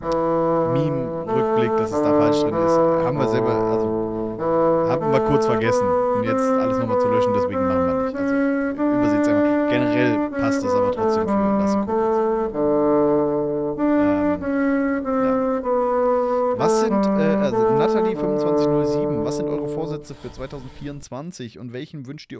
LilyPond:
\new Staff \with { instrumentName = "bassoon" } { \time 4/4 \tempo 4 = 96 e2 a4 d4 | e4 a,2 e4 | a4 b4 c'4 b4 | c'4 cis'4 d'2~ |
d'8 cis'8 b8 a8 g4 a4 | d2 d'4 cis'4 | c'4 b4. a8 g4 | a4 d2. | }